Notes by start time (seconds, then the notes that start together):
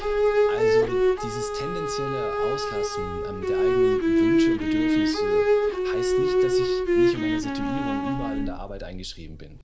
0.00 G#4
0.57 A4
0.88 F#4
1.17 G#4
3.42 F#4
4.01 E4
4.60 D#4
5.14 G#4
5.72 F#4
6.86 F4
7.16 D#4
7.42 C#4